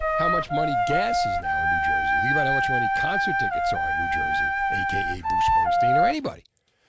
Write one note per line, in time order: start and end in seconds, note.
0.00 0.44 D#5
0.49 1.42 F5
1.42 3.50 G5
3.50 3.73 F5
3.73 5.15 G5
5.23 5.65 A5
5.65 6.12 F5